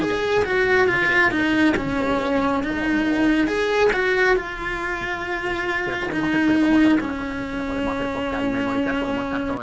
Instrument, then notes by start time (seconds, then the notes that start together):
cello
0.00 G#4
0.44 F#4
0.87 F4
1.30 D#4
1.76 C#4
2.63 D#4
3.47 G#4
3.93 F#4
4.36 F4
6.11 D#4
7.00 C#4